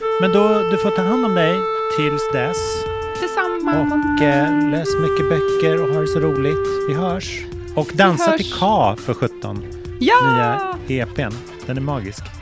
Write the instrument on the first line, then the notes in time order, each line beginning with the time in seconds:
clarinet
0.00 A4
3.61 D4
4.82 G4
7.21 F4